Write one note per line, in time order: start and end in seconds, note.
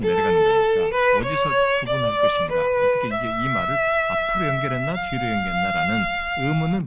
0.03 0.91 A4
0.91 1.22 B4
1.23 1.84 C#5
1.86 2.48 D5
2.49 3.10 B4
3.10 4.93 E5
4.93 6.79 F5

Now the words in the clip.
내려가는 거니까 어디서 구분할 것인가 어떻게 이게 이 말을 앞으로 연결했나 뒤로 연결했나라는 의문은